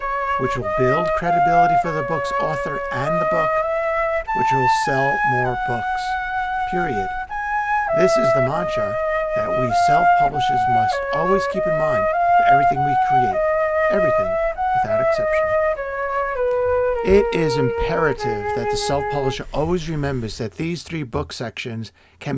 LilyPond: \new Staff \with { instrumentName = "flute" } { \time 4/4 \tempo 4 = 99 cis''4 dis''4 f''4 cis''4~ | cis''4 dis''4 e''4 a''4 | gis''4 fis''2. | gis''4 e''4 dis''2 |
f''4 fis''4 cis''4 dis''4 | f''4 fis''4 dis''4. e''8 | fis''8 e''8 dis''4 cis''4 b'4 | ais'2 gis'2 | }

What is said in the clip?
which will build credibility for the book's author and the book, which will sell more books. Period. This is the mantra that we self publishers must always keep in mind for everything we create everything without exception. It is imperative that the self publisher always remembers that these three book sections can